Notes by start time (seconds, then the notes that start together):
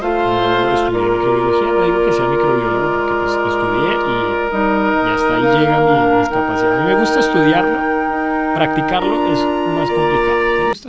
0.00 A3 F4 C5 F5
0.92 A#3 A#4 D5
2.71 G#3
4.50 G3 D#4 D#5
4.93 D#3
5.40 A#3 F5
5.83 D4
6.29 D#3 D#4 G5
8.08 D#4
8.97 D4 F4 A#5
9.88 A#3 D5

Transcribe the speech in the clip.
Yo estudié microbiología, no digo que sea microbiólogo porque pues estudié y, ya hasta ahí llega mi, mis capacidades. A mí me gusta estudiarlo, practicarlo es más complicado. Me gusta